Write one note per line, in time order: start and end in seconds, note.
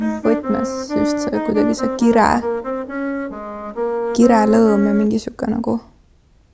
0.00 0.21 D#4
0.22 0.42 D4
0.42 0.86 C4
0.88 1.32 D4
1.32 1.53 D#4
1.53 1.75 D4
1.77 1.99 C4
1.99 2.20 A#3
2.20 2.40 G#3
2.40 2.62 A#3
2.63 2.85 C4
2.88 3.30 C#4
3.30 3.74 G#3
3.74 4.19 A#3
4.20 4.62 C4
4.62 5.07 C#4